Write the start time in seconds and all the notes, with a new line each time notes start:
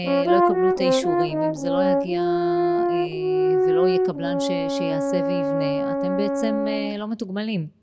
0.04 C#4
0.25 F4
0.50 F#4
0.77 C4
1.02 F4
1.28 D#4
1.55 C#4
2.06 F4
3.10 F#4
4.13 C#4